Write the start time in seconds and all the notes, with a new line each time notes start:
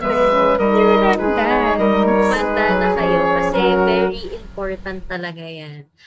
0.00 G#3 B3 B4 E5
0.30 C#4
0.58 G3 D#4 A#4 D#5
1.18 G#3 G#4 B4
1.48 C#5
1.77 G3 A#4 D#5
2.06 C#5
2.35 G#3 G#4 B4
2.67 F#3
2.93 F3 C#4 C#5
3.52 F#3 F#4 A#4